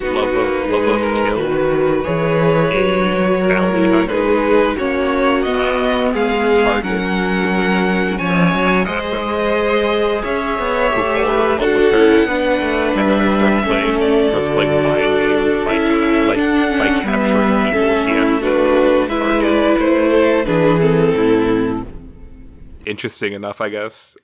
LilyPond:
<<
  \new Staff \with { instrumentName = "violin" } { \time 4/4 \tempo 4 = 88 b'2. cis''4~ | cis''2 b'4 cis''4 | dis''4 f''4 fis''2 | gis''4 dis''2 e''4~ |
e''4 fis''2 e''4~ | e''8 d''2~ d''8 e''4 | fis''4 e''2 b'4 | e''8 d''8 c''4 b'8 a'4. | }
  \new Staff \with { instrumentName = "violin" } { \time 4/4 fis'4 gis'8 ais'8 b'2~ | b'4 ais'4 gis'4 fis'4~ | fis'4 gis'4 ais'2 | cis''4 c''2 cis''4~ |
cis''8 b'8 a'4 b'2 | a'1~ | a'4 b'4 a'8 e'8 fis'4 | b'4. a'8 gis'4 e'4 | }
  \new Staff \with { instrumentName = "viola" } { \time 4/4 dis'2 fis'4 gis'4 | fis'4. e'8 dis'4 cis'4 | b2 cis'2~ | cis'4 gis'2. |
g'4 fis'8 e'8 d'2 | cis'4 fis'2 e'4 | d'8 cis'8 b4 cis'4 d'4 | e'2 d'8 c'4. | }
  \new Staff \with { instrumentName = "cello" } { \time 4/4 b8 ais8 gis4 dis4 e4 | fis2 gis4 ais4 | b4 gis4 fis2 | f8 fis8 gis2 cis'8 b8 |
a4 d'8 cis'8 b8 a8 g4 | a4 d4 d'4 cis'4 | d'4 g4 a2 | gis4 a4 e4 a,4 | }
>>